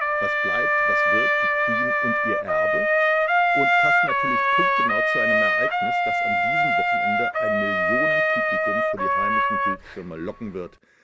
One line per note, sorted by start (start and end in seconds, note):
0.00 2.43 D5
2.47 3.27 D#5
3.27 4.08 F5
4.08 4.88 C#5
4.88 5.69 D#5
5.71 7.33 F5
7.34 8.96 D#5
8.97 9.78 C#5